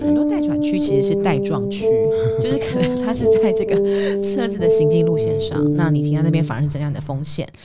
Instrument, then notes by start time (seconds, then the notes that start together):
tuba
0.00 D4
0.86 G3
1.80 A3
2.72 B3
3.22 A3
3.66 G3
4.58 A3
5.54 D3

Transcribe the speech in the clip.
很多待转区其实是待状区， 就是可能它是在这个车子的行进路线上，嗯、那你停在那边反而是增加你的风险。